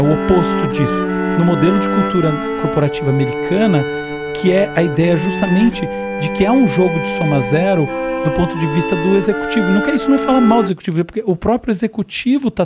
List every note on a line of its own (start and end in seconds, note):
0.00 0.69 G3
0.00 0.69 C#4
0.00 1.44 A4
0.00 0.74 E5
0.69 1.41 F#3
0.69 2.12 D4
0.69 1.07 D5
1.07 2.84 E5
1.43 2.12 G3
1.43 2.16 B4
2.12 2.83 A3
2.12 2.85 C#4
2.12 5.71 A4
2.84 5.00 D3
2.84 7.85 D4
2.84 4.98 F#5
4.99 5.71 F#3
4.99 5.70 A5
5.71 7.87 G3
5.71 7.85 B4
5.71 8.55 G5
7.85 8.59 C4
7.85 9.28 E4
7.85 8.57 C5
8.55 9.29 C#4
8.55 10.35 A4
8.55 9.26 A5
9.28 9.98 D4
9.28 10.00 D4
9.28 9.97 F5
9.97 10.69 A3
9.97 10.69 C#4
9.97 10.69 E5
10.35 10.69 G4